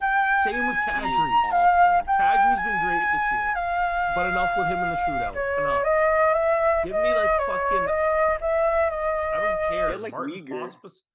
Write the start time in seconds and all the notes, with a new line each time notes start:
0.00 G5
0.50 G#5
1.02 A#5
1.51 F5
2.06 G5
2.56 G#5
3.55 F5
5.34 C#5
5.84 D#5
6.33 E5
6.90 D#5
7.38 C#5
7.87 D#5
8.41 E5
8.90 D#5